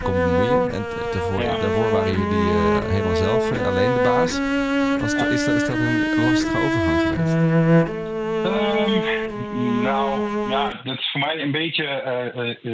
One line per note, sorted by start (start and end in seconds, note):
0.01 0.70 B3
0.70 1.42 A#3
1.42 2.13 A3
2.15 2.82 G#3
2.82 3.53 A3
3.57 4.29 B3
4.31 4.99 C#4
4.99 5.71 D4
5.71 6.43 D#4
6.43 7.14 E4
7.16 7.86 E3
7.86 9.29 A3
9.29 10.71 G#3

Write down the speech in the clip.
komt bemoeien. En daarvoor, Ja. daarvoor waren jullie eh, helemaal zelf alleen de baas. Was Ja. is, dat, is dat een lastige overgang geweest? Ehm, nou, ja, dat is voor mij een beetje